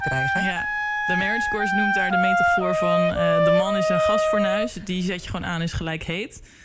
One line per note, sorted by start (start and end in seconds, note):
0.00 0.52 G5
0.54 1.58 G#5
1.58 2.10 G5
2.10 2.59 F5
2.59 3.12 D#5
3.14 3.63 D5
3.63 4.68 D#5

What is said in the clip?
krijgen. Ja. De Marriage Course noemt daar de metafoor van... eh, de man is een gasfornuis, die zet je gewoon aan, is gelijk heet.